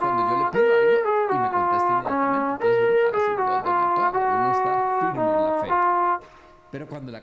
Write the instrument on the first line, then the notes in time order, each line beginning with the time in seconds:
trombone
0.00 F4
0.54 A#4
1.04 G#4
1.28 F#4
1.51 F4
2.08 C#4
2.60 A#4
3.12 G#4
3.37 F#4
3.64 F4
4.13 F#4
5.15 D#4
5.68 F4